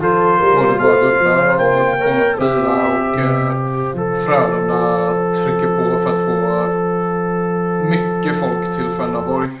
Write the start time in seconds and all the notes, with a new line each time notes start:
0.00 F3 F4 A4 C5
0.38 G3 A#4
0.78 A3 C5 F5
1.19 F3
1.58 A#3 G5
1.98 A#4 C#5
2.35 C4 G4 C5 E5
3.14 C3
3.55 F5
3.93 F3 A4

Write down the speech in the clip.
både Goa Gubbar och sektion 84 och Frölunda trycker på för att få mycket folk till Frölundaborg.